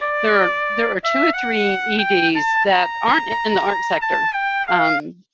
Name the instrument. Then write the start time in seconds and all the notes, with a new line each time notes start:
trumpet
0.00 D5
1.03 E5
1.33 F#5
1.98 G5
2.34 A5
2.68 A#5
4.01 A5
4.33 G5
4.67 F5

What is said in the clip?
there are there are two or three EDs that aren't in the art sector. Um,